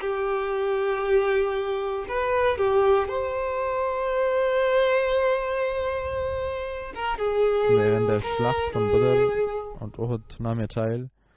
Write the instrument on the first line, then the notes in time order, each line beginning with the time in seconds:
violin
0.00 G4
2.08 B4
2.57 G4
3.08 C5
6.94 A#4
7.17 G#4
8.22 A#4
8.72 G#4